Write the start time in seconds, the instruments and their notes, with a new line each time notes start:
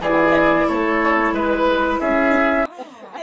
0.00 bassoon E3, clarinet E4, oboe G#4, flute D5
0.68 bassoon A3, oboe A4, flute C#5
1.31 bassoon G#3, oboe B4, flute B4
2.00 bassoon C#4, oboe G#4, flute E5